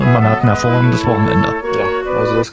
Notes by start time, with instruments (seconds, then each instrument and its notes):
0.00 bassoon E3, clarinet B3, oboe G#4, flute E5
0.21 bassoon F#3, oboe A4
0.38 bassoon G#3, oboe B4, flute D#5
0.64 clarinet E4
0.81 bassoon A3, flute C#5
1.03 oboe A4
1.61 bassoon A#3, clarinet F#4, oboe C#5
2.04 bassoon B3, oboe B4, flute D5